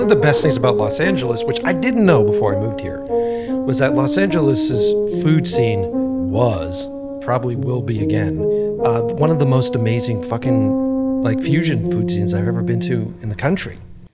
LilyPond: \new Staff \with { instrumentName = "tuba" } { \time 4/4 \tempo 4 = 147 gis8 ais8 c'8 gis8 cis'8 c'8 ais4 | c'4 gis4 cis'4. ais8~ | ais8 c'4 d'4 dis'4 gis8~ | gis8 f4 ais4 c'4 cis'8~ |
cis'2~ cis'8 cis4 dis8~ | dis8 gis4 ais4 b4.~ | b4. c'2~ c'8 | e4 f2. | }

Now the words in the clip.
of the best things about Los Angeles, which I didn't know before I moved here, was that Los Angeles's food scene was probably will be again uh, one of the most amazing fucking like fusion food scenes I've ever been to in the country.